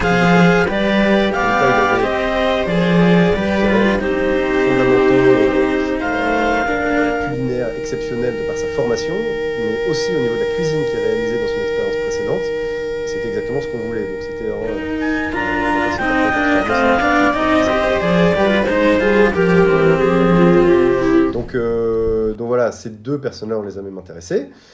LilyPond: <<
  \new Staff \with { instrumentName = "clarinet" } { \time 4/4 \tempo 4 = 90 f''4 d''4 f''4 dis''4 | d''2 c''2~ | c''4 f''2 g''4~ | g''1~ |
g''1~ | g''2~ g''8 gis''8 ais''4 | g''4 f''4 dis''4 d''4 | c''4 ais'4 gis'4 g'4 | }
  \new Staff \with { instrumentName = "viola" } { \time 4/4 c''4 b'4 d''4 c''4~ | c''4 b'4 g'2~ | g'4 c''4 ais'2~ | ais'1~ |
ais'1~ | ais'1 | dis''4. d''4 c''4 b'8 | c''8 gis'8 g'4. f'4 e'8 | }
  \new Staff \with { instrumentName = "cello" } { \time 4/4 gis'4 g'2. | gis'4 g'8 f'8 dis'2~ | dis'2 d'4 dis'4~ | dis'1~ |
dis'1~ | dis'2. f'4 | dis'8 d'8 c'8 d'8 dis'8 g'8 gis'8 g'16 f'16 | dis'8 f'8 g'8 c'2~ c'8 | }
  \new Staff \with { instrumentName = "cello" } { \time 4/4 f4 g4 b4 c'4 | f4 g4 c'2~ | c'4 a4 ais4 dis4~ | dis1~ |
dis1~ | dis2 dis'4 d'4 | c'8 ais8 a8 b8 c'4 f8 g8 | gis8 g8 f8 e8 f4 c4 | }
>>